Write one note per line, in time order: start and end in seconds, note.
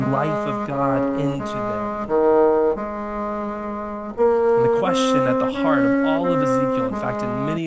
0.00 0.68 G#3
0.68 1.37 C#3
1.38 2.07 G#3
2.07 2.75 D#3
2.75 4.13 G#3
4.16 4.83 A#3
4.83 5.52 C4
5.52 6.21 C#4
6.22 6.90 C4
6.90 7.58 G#3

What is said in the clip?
life of God into them. And the question at the heart of all of Ezekiel, in fact, in many